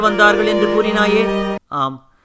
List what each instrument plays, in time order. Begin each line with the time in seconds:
0.00 cello A#3, viola F4, violin A#4 D5
0.43 cello G#3
0.80 cello G3, viola G4, violin D#5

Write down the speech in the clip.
வந்தார்கள் என்று கூறினாயே? ஆம்